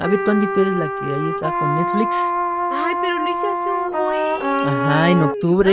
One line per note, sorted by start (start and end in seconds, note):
0.02 1.42 G4
1.42 3.92 F4
3.92 4.39 D#4
4.40 5.34 C#4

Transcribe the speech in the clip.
A ver, tú Andy, tú eres la que ahí está con Netflix. Ay, pero lo hice hace un buen. Ajá, en octubre.